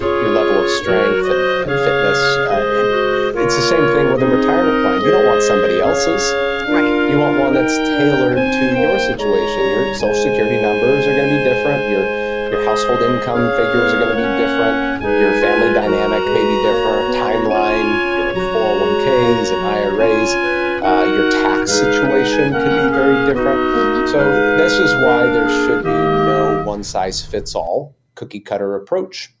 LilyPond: <<
  \new Staff \with { instrumentName = "oboe" } { \time 4/4 \tempo 4 = 72 cis''4. dis''8 f''4 dis''4 | cis''4 dis''2 f''4~ | f''4 g''4 gis''8 g''8 ais''4 | gis''2. dis''4 |
f''4 fis''4 gis''4 ais''4~ | ais''4 gis''4 ais''2 | gis''4 fis''4 f''8 fis''16 gis''16 fis''8 f''8 | dis''4 f''2 dis''4 | }
  \new Staff \with { instrumentName = "clarinet" } { \time 4/4 gis'4 ais'8 c''8 cis''4 c''4 | ais'4 gis'8 ais'8 c''4 cis''4 | ais'2 c''4 cis''4 | c''1 |
cis''2 b'4 ais'8 b'8 | cis''1~ | cis''8 b'8 ais'4 b'4 ais'8 gis'8 | fis'4 b'4 ais'8 gis'8 g'4 | }
  \new Staff \with { instrumentName = "clarinet" } { \time 4/4 f'4 fis'4 gis'4. fis'8 | f'4 dis'4 gis'2 | f'4 dis'2.~ | dis'2. gis'4~ |
gis'4 cis'4 dis'8 f'8 fis'4~ | fis'4 f'4 fis'2 | f'4 fis'4 dis'4 cis'4 | dis'2 d'4 ais4 | }
  \new Staff \with { instrumentName = "tuba" } { \time 4/4 cis'4 fis4 cis4 gis4 | ais4 c'4 gis4 cis'4 | d'4 dis'8 d'8 c'8 ais8 gis8 g8 | gis1 |
cis'8 b8 ais4 gis4 fis8 gis8 | ais8 b8 cis'4 fis8 gis8 ais8 fis8 | cis'4 dis'4 gis4 ais4 | b8 ais8 gis4 ais4 dis4 | }
>>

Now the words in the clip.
your level of strength and, and fitness. Uh, and it's the same thing with a retirement plan. You don't want somebody else's. Right. You want one that's tailored to your situation. Your social security numbers are going to be different. Your your household income figures are going to be different. Your family dynamic may be different. Timeline, your 401ks and IRAs, uh, your tax situation could be very different. Mm-hmm. So this is why there should be no one size fits all cookie cutter approach